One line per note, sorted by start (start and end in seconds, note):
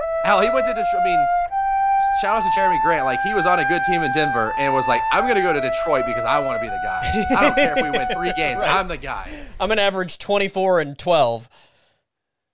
0.00 0.73 E5
0.73 1.47 F5
1.49 2.23 G5
2.23 2.97 A5
2.97 4.44 G5
4.44 5.18 A5
5.18 5.55 G5
5.55 6.66 E5
6.66 8.88 F#5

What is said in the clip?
Hell, he went to Detroit. I mean, shout out to Jerami Grant. Like he was on a good team in Denver and was like, "I'm gonna go to Detroit because I want to be the guy. I don't care if we win three games. Right. I'm the guy." I'm going to average 24 and 12.